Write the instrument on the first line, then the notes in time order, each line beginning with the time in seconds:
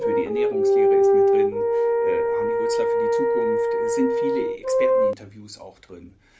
horn
0.00 A#4
0.26 G#4
0.50 G4
1.52 A#4
4.63 C5